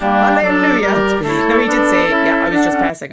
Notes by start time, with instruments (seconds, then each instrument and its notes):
0.00 bassoon G3, clarinet A#3, oboe D4, flute G4
0.41 bassoon F#3, clarinet D4, oboe A4, flute D5
0.81 bassoon G3, clarinet G4, oboe A#4
1.22 bassoon A3, clarinet E4, oboe A4, flute C#5
1.64 bassoon B3, clarinet D4, flute D5
2.07 bassoon C#4, clarinet E4, flute E5
2.49 bassoon D4, clarinet D4, flute F#5
2.71 clarinet C#4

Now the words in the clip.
hallelujah. That's great. No, he did say, yeah, I was just passing.